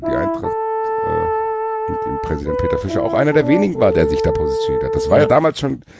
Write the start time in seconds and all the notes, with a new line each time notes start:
0.02 E4
0.42 A4
2.45 B4
2.88 E4
3.30 A4
3.41 D4
3.74 A4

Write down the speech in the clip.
die Eintracht äh, mit dem Präsident Peter Fischer auch einer der wenigen war, der sich da positioniert hat. Das war ja, damals schon,